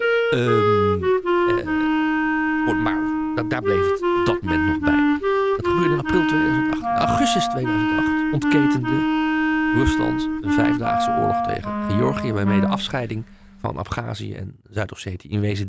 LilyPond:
\new Staff \with { instrumentName = "clarinet" } { \time 4/4 \tempo 4 = 150 ais'4 gis'4. fis'8 f'4 | dis'1~ | dis'4 g'4 f'4 dis'4 | d'4 g'4 f'4 dis'4~ |
dis'4 ais2 dis'4~ | dis'4 d'4 dis'2~ | dis'2 d'4 ais4~ | ais4 gis2 g4 | }